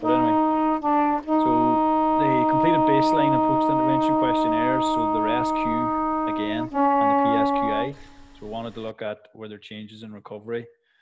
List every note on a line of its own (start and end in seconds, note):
0.00 0.79 D#4
0.79 1.20 D4
1.23 6.68 D#4
6.68 7.91 C#4